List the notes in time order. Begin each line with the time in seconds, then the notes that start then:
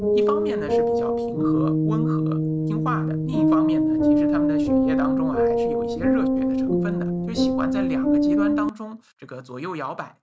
0.00 G#3
0.68 A#3
1.33 D#3
3.32 D#4
3.99 D4
4.66 C4
5.34 A#3
6.02 C4
6.67 F3
7.36 C4
8.03 D4